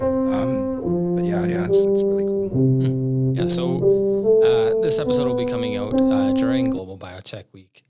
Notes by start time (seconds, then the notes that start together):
0.00 C4
0.84 F3
1.67 G3
2.53 C3
3.37 F3
3.80 G3
4.23 A3
5.05 B3
5.91 C4